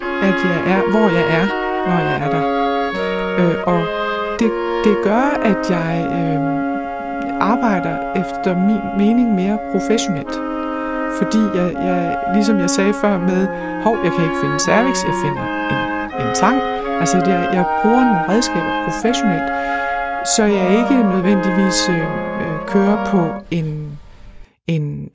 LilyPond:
<<
  \new Staff \with { instrumentName = "flute" } { \time 4/4 \tempo 4 = 82 cis''2 fis''4 f''4 | dis''2 cis''4 dis''4 | f''1~ | f''2 dis''2 |
f''4 cis''4 gis''2 | ais''4 gis''4 fis''4 f''4 | g''4 gis''4 f''2 | dis''8 cis''8 c''4 cis''2 | }
  \new Staff \with { instrumentName = "oboe" } { \time 4/4 gis'4 ais'4. c''8 cis''4~ | cis''4 c''4 ais'4 gis'4~ | gis'1~ | gis'1~ |
gis'2. cis''4~ | cis''4 c''4 dis''4 cis''8 c''8 | ais'4 c''4 gis'2 | ais'4 gis'2 ais'4 | }
  \new Staff \with { instrumentName = "clarinet" } { \time 4/4 f'2 fis'4 gis'4 | ais'4 gis'4 f'4 dis'4 | cis'1~ | cis'2 dis'2 |
cis'2~ cis'8 dis'8 f'4 | fis'8 f'8 dis'4 gis'2 | dis'2 cis'2 | ais4 dis'4 gis4 ais4 | }
  \new Staff \with { instrumentName = "bassoon" } { \time 4/4 cis'4 ais4 dis'4 cis'4 | fis4 gis4 ais4 c'4 | cis'2 cis2~ | cis4 cis'4 c'2 |
cis'2 f4 cis'4 | fis4 gis4 c'4 cis'4 | dis'4 gis4 cis'2 | g4 gis4 f4 g4 | }
>>